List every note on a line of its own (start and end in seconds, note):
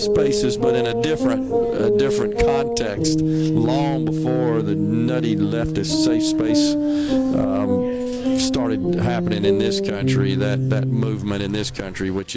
0.00 0.59 G#3
0.60 1.19 A#3
1.19 1.48 C4
1.50 1.77 A#3
1.77 2.35 G#3
2.35 2.94 A#3
2.97 5.89 D#3
5.89 6.48 D#4
6.48 7.07 D4
7.08 7.65 C4
7.65 8.23 B3
8.23 8.82 C4
8.83 9.41 F3
9.41 10.00 G3
10.00 11.18 C3